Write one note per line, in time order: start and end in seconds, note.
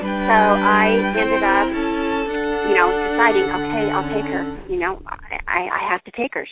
0.00 1.14 G3
0.00 1.12 D4
0.00 1.14 B4
0.00 1.72 G5
1.12 1.72 C4
1.12 2.26 E4
1.12 1.42 C5
1.42 1.70 A#4
1.72 2.26 C#4
1.72 4.56 A4
1.72 2.29 A5
2.26 3.39 D4
2.26 4.56 F#5
2.32 3.98 D4
3.44 4.58 D3
3.98 4.54 C#4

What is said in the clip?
So I ended up you know, deciding, okay, I'll take her. You know, I, I have to take her.